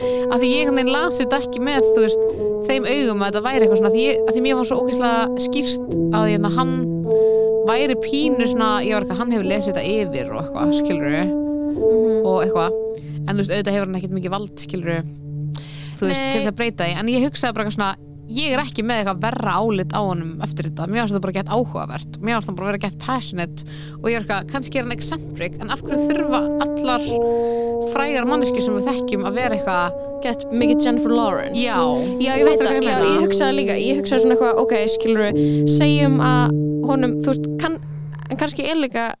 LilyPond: \new Staff \with { instrumentName = "tuba" } { \time 4/4 \tempo 4 = 51 b4. a8 gis4 a4 | b4 e4 a4 b4 | cis'4 d'4 a4 d4~ | d1~ |
d1~ | d2 d'4 ais4 | b4 cis'4 d'8 cis'8 b8 a8 | g4 a4 d2 | }